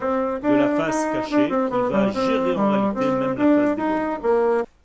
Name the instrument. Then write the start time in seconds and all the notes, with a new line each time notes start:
bassoon
0.00 C4
0.42 D4
0.86 D#4
1.30 D4
1.49 C4
1.69 B3
1.91 G3
2.13 C4
2.55 G3
2.94 C4
3.36 D4
3.77 D#4
4.22 A#3